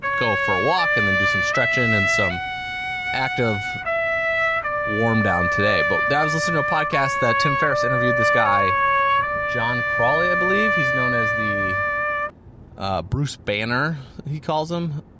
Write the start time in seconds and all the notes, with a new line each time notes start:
0.02 C#5
0.78 D5
1.53 E5
2.30 F#5
3.85 E5
4.63 D5
6.91 C#5
7.69 D5
8.44 C#5
9.22 D5